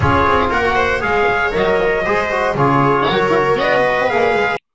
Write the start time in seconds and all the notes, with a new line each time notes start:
0.00 C#4 F4 G#4 C#5
0.26 C4
0.50 A#3 A#4 F#5
0.64 F#4
0.75 C5
1.00 G#3 G#4 C#5 F5
1.51 F#3 A#4 D#5
2.04 G#3 G#4 C5
2.30 F#4
2.54 C#3 F4 G#4 C#5
3.09 F#3 F#4 A#4
3.59 B3 B4 D#5
4.09 A#3 G#4 F5
4.34 G#3